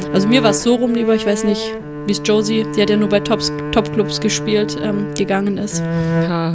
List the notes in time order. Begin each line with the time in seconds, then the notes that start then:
0.00 D3
0.63 A3
1.80 D3
5.72 E3